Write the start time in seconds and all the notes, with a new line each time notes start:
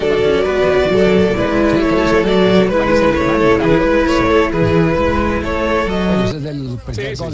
0.00 D4 F#4 A4 D5
0.23 C#4
0.43 B3 B4
0.89 F#3 A4
1.35 G#3 E4 B4
1.79 A3 A4 C#5
2.24 F#3 F#4 D5
2.68 G#3 E4 B4
3.13 A3 C#5
3.37 A4
3.58 E3 G#4 B4
3.83 G#3 B4
4.06 A3 C#5
4.28 A4
4.51 E3 G#4 B4
4.93 G#3 B4
5.41 A3 A4 C#5
5.85 F#3 F#4 D#5